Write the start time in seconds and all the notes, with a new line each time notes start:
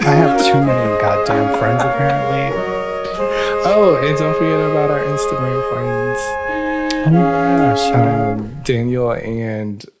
0.00 C#4 F4 G#4 F5
0.31 F#4 A#4
0.62 G#3 G#4 C5 D#5
1.25 C#4 C#5 F5
1.57 C4
1.91 A#3 A#4
2.19 G#3
2.54 F#3 D#5
3.16 G#3 G#4 C5
5.83 G#5
6.48 D#4
7.10 C#4 G#4 F5